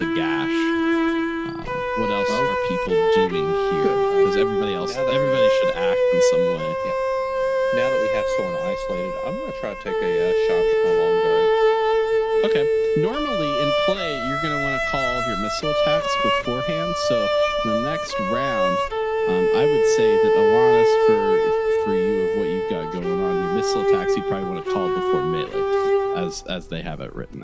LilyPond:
\new Staff \with { instrumentName = "violin" } { \time 4/4 \tempo 4 = 73 e'2 b'4. a'8 | g'2 c''4 b'4 | c''1 | a'1 |
d''4 e''2 d''8 cis''8 | d''2 cis''4 a'4~ | a'1 | g'2 fis'4 g'4 | }